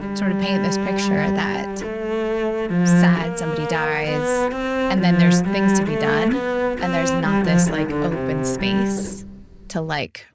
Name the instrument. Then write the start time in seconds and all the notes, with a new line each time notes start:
cello
0.00 G3
1.83 A3
2.69 F3
3.18 A#3
4.07 B3
4.51 C4
4.99 F3
5.44 G3
5.86 A3
6.32 B3
6.80 C4
7.23 G3
7.44 F3
7.69 D#3
7.89 D3
8.13 C3
8.59 G3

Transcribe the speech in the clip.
sort of paint this picture that sad somebody dies and then there's things to be done and there's not this like open space to like